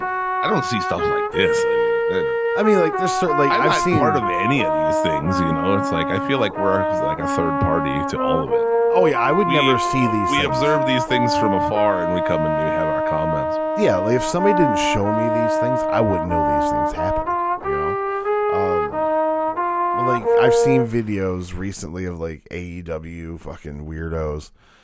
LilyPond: \new Staff \with { instrumentName = "trombone" } { \time 4/4 \tempo 4 = 92 fis'4. gis'8 ais'2 | gis'8 fis'8 f'4 fis'8 f'8 dis'4 | cis'2 dis'4 cis'4~ | cis'8 c'8 ais4 f'2 |
dis'4 d'4 dis'2~ | dis'2 d'4 dis'4~ | dis'4 d'4 dis'8 f'8 g'4 | gis'4 dis'4 f'4 ais4 | }